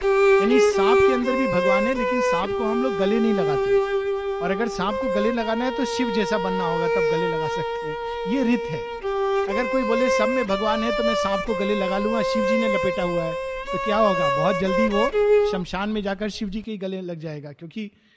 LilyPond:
\new Staff \with { instrumentName = "violin" } { \time 4/4 \tempo 4 = 123 g'4 gis'8 g'4 c''4. | b'4 g'2.~ | g'2 c''4 ais'4~ | ais'1~ |
ais'2~ ais'8 g'4 c''8~ | c''4. d''2 c''8~ | c''1 | cis''2 c''8 cis''8 gis'4 | }